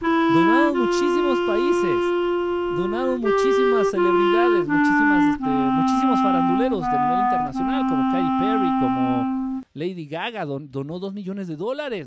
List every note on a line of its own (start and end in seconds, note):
0.01 0.71 E4
0.71 3.21 F4
3.21 3.93 G4
3.94 4.65 F4
4.65 5.36 D4
5.39 6.78 C4
6.78 7.49 B3
7.52 9.63 C4